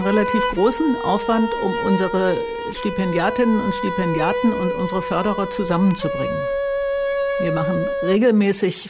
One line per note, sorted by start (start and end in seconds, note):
0.00 0.55 B4
0.56 2.74 A#4
2.75 5.99 B4
5.99 8.16 C#5